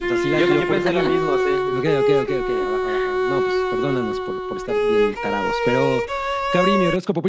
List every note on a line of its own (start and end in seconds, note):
0.00 0.92 F4
0.94 1.84 F#4
1.84 2.28 G#4
2.28 4.67 F#4
4.67 5.13 G#4
5.15 6.07 A#4
6.07 6.96 C#5